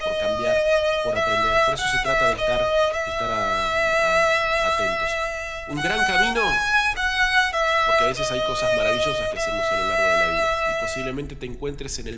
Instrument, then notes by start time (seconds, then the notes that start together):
violin
0.00 D#5
1.15 E5
1.78 F#5
2.04 E5
2.38 D#5
2.93 E5
5.76 F#5
6.35 G#5
6.96 F#5
7.52 E5
8.16 D#5
9.35 E5